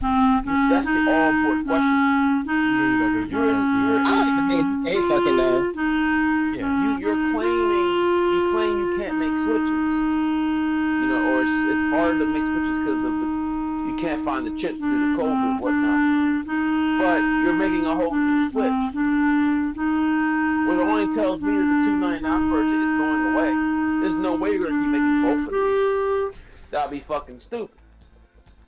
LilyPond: \new Staff \with { instrumentName = "clarinet" } { \time 4/4 \tempo 4 = 73 c'8 cis'8 dis'4 cis'4 dis'4 | cis'2 f'4 dis'4 | cis'8 dis'8 f'2 dis'4~ | dis'1~ |
dis'2 d'8 c'8 d'4 | dis'2 d'8 c'8 d'4 | dis'2 d'4 dis'4~ | dis'2 d'4 g'4 | }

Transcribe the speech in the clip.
You, that's the all important question. You know you're not gonna You're in, you're, I don't even think they fucking know. Yeah, you you're claiming you claim you can't make switches you know or it's, it's hard to make switches because of the you can't find the chips due to covid and whatnot. But you're making a whole new switch. Well it only tells me that the 299 version is going away. There's no way you're going to keep making both of these. That'd be fucking stupid.